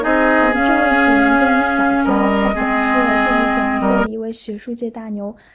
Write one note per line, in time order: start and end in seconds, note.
0.00 0.55 C4
0.00 0.50 D#4
0.00 2.04 G#4
0.00 0.53 D#5
0.51 2.53 C#4
0.51 2.06 C#4
0.51 2.05 F5
2.04 2.54 G3
2.04 2.54 A#4
2.04 4.06 D#5
2.54 3.80 G#3
2.54 4.05 C4
2.54 3.80 G#4
3.80 4.05 G3
3.80 4.06 A#4